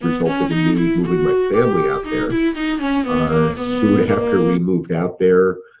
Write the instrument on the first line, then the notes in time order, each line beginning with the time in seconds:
viola
0.01 B3
0.26 C#4
0.50 D#4
0.77 E4
1.05 F#4
1.53 G4
2.04 D#4
2.30 E4
2.55 D#4
2.79 C#4
3.04 B3
3.29 A#3
3.56 B3
4.07 A#3